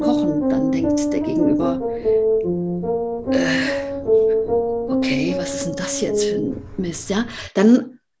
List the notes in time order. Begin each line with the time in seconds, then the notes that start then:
0.00 D4
0.40 C4
0.83 D4
1.21 D#4
1.39 D4
1.61 C4
1.80 A#3
2.03 A3
2.43 F3
2.82 A#3
3.26 C4
3.64 C#4
4.05 A3
4.47 A#3
4.88 C4
5.27 C#4
6.06 G#3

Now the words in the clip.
kochen. Dann denkt der Gegenüber, äh, okay, was ist denn das jetzt für ein Mist? Ja, dann